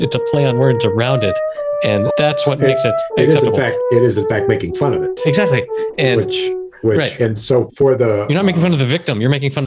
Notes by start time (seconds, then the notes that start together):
0.00 A#4
1.03 D#5
1.56 D5
2.59 E5
3.10 A4
3.62 B4
4.14 A4
4.37 G4
4.68 F#4
5.17 B4
5.67 A4
5.97 G4
6.20 F#4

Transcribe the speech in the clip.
It's a play on words around it and that's what It- makes it It is in fact, it is in fact making fun of it. exactly and which, which, Right. and so for the you're not making uh, fun of the victim you're making fun